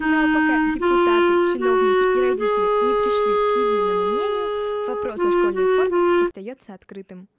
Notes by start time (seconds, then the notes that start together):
0.00 D#4
0.79 F4
1.58 F#4
2.36 G#4
5.16 F4
5.52 F#4
5.89 F4